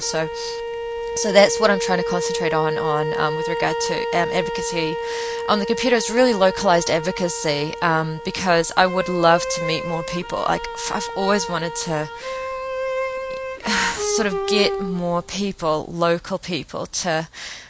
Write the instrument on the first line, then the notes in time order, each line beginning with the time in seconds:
violin
0.00 A#4
8.84 C5
10.21 A#4
12.21 C5
13.61 A#4
13.96 G#4
14.29 G4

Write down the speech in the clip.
So, so that's what I'm trying to concentrate on on um, with regard to um, advocacy on the computer is really localized advocacy um, because I would love to meet more people. Like I've always wanted to sort of get more people, local people, to